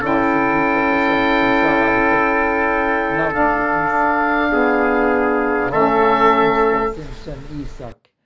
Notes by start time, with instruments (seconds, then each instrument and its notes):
0.00 bassoon C#4, saxophone E4, trumpet A4, oboe G5
3.32 saxophone D4, bassoon D4, oboe F5
4.50 saxophone B3, trumpet G#4
5.71 bassoon A3, saxophone C#4, trumpet A4, oboe E5